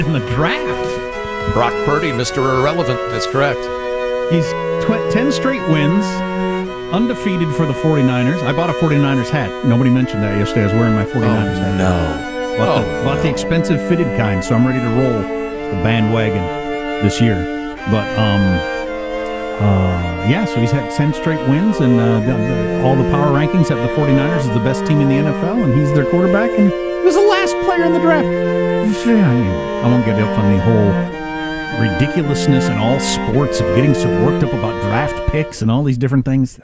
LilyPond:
<<
  \new Staff \with { instrumentName = "violin" } { \time 4/4 \tempo 4 = 54 dis''4 e''4 fis''8 e''8 dis''4 | cis''2 dis''2~ | dis''4 e''4 fis''2 | e''2 f''2 |
g''4 f''2 dis''4~ | dis''4 d''4 dis''4 c''4 | d''4 c''4 d''2 | g''4 f''4 dis''4 d''4 | }
  \new Staff \with { instrumentName = "violin" } { \time 4/4 b'2 cis''4 b'4~ | b'4 ais'4 b'2~ | b'4 a'2 b'4~ | b'4 a'2. |
c''2 ais'2 | a'4 ais'2 c''4~ | c''8 ais'4 a'8 ais'2~ | ais'4 a'8 ais'8 c''8 a'8 ais'4 | }
  \new Staff \with { instrumentName = "viola" } { \time 4/4 fis'4 gis'4 fis'2 | gis'4 fis'2.~ | fis'4 e'4 d'2~ | d'4 cis'4 d'2 |
dis'2 d'4 dis'8 g'8 | f'2 g'4 f'4~ | f'2. ais4 | dis'8 d'8 c'4 f'2 | }
  \new Staff \with { instrumentName = "cello" } { \time 4/4 b4 gis4 ais4 b4 | e4 fis4 b,4 b4~ | b4 cis'4 d'8 cis'8 b8 a8 | g4 a4 d4 d'4 |
c'8 ais8 a4 ais4 c'4 | f4 ais8 a8 g4 a4 | ais4 f4 ais8 gis8 g8 f8 | dis4 f8 g8 a8 f8 ais4 | }
>>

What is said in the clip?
in the draft. Brock Purdy, Mr. Irrelevant. That's correct. He's tw- 10 straight wins, undefeated for the 49ers. I bought a 49ers hat. Nobody mentioned that yesterday. I was wearing my 49ers oh, hat. No. Bought, oh, the, bought no. the expensive fitted kind, so I'm ready to roll the bandwagon this year. But um, uh, yeah, so he's had 10 straight wins, and uh, the, the, all the power rankings have the 49ers as the best team in the NFL, and he's their quarterback, and he was the last player in the draft. Anyway, I won't get up on the whole ridiculousness in all sports of getting so worked up about draft picks and all these different things.